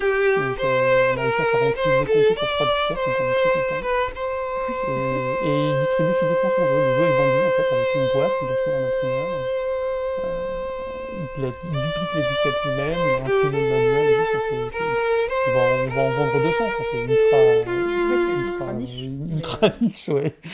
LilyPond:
\new Staff \with { instrumentName = "violin" } { \time 4/4 \tempo 4 = 102 g'4 c''4 ais'4 c''8 a'8 | d''4 c''4. b'8 c''4~ | c''1~ | c''1~ |
c''1 | d''2 c''8 g'8 a'4~ | a'4 ais'4 c''4 ais'4~ | ais'4 a'4 f'2 | }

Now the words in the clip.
Donc euh, on a réussi à faire rentrer le jeu complet sur trois disquettes, donc on est très content. Et, il distribue physiquement son jeu. Le jeu est vendu en fait avec une boîte, il a trouvé un imprimeur. il, il, duplique les disquettes lui-même, il a imprimé le manuel et tout. Enfin, c'est, on va, on va en vendre 200, quoi. C'est ultra, ultra, niche. Ultra niche, ouais.